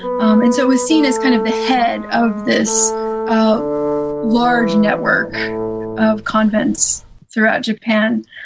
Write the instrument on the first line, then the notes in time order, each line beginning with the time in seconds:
bassoon
0.00 B3
0.87 A3
1.75 G#3
2.64 A3
3.53 D3
4.39 E3
5.30 A2